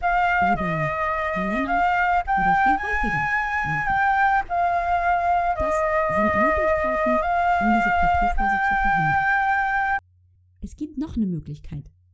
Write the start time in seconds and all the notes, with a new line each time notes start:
0.01 F5
0.56 D#5
1.67 F5
2.26 G5
2.77 G#5
3.86 G5
4.48 F5
5.55 D#5
7.22 F5
8.36 G5